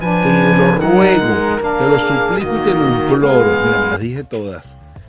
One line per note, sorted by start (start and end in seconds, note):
0.00 0.80 F3
0.00 0.80 D4
0.00 0.80 B4
0.00 0.80 G#5
0.80 1.19 F#3
0.80 1.59 D#4
0.80 2.00 A#4
0.80 1.60 F#5
1.19 1.59 G#3
1.59 2.40 A#3
1.59 2.39 D4
1.59 2.39 F5
2.00 2.40 G#4
2.39 3.20 D#3
2.39 3.18 A#3
2.39 3.19 F#4
2.39 3.19 D#5
3.18 3.97 G#3
3.18 3.97 B3
3.18 3.97 G#4
3.18 3.97 F5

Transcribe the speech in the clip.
Te lo ruego, te lo suplico y te lo imploro, mira, me las dije todas,